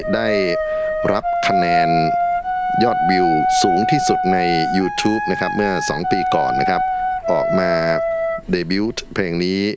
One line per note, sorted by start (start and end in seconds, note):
0.00 1.20 D#5
1.22 2.40 F5
2.40 4.79 F#5
4.79 5.99 G#5
6.02 7.22 F#5
7.22 8.42 E5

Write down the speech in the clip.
ได้รับคะแนนยอดวิวสูงที่สุดใน YouTube นะครับ เมื่อ 2 ปีก่อนนะครับ ออกมาเดบิวต์เพลงนี้